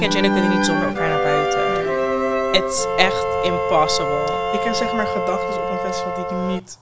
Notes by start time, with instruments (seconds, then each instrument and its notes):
0.00 double bass G3, clarinet D4, saxophone B4, violin G5
0.70 saxophone C#5
0.93 double bass B3, clarinet G4, saxophone D5, violin F5
1.84 double bass C4, saxophone C5, violin E5
2.75 double bass F3, clarinet A4, violin F5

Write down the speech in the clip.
en Jada kunnen niet zonder elkaar naar buiten. Nee. It's echt impossible. Ik heb zeg maar gedachten op een festival die ik niet